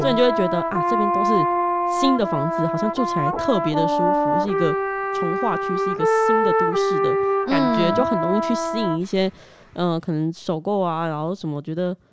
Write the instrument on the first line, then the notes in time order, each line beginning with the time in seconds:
trombone
0.00 E4
0.73 F4
2.21 E4
2.96 F4
3.35 E4
3.72 D4
4.48 G4
5.98 A4
6.72 G4
7.50 E4